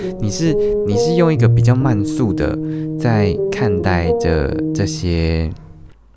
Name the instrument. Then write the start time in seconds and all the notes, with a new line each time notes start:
tuba
0.00 F#3
0.45 G#3
0.91 A#3
1.34 A#2
1.79 D#3
3.11 G#3
3.36 G3
3.55 G#3
3.78 F3
4.03 A#3
4.47 D#3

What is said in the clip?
你是你是用一个比较慢速的在看待着这些。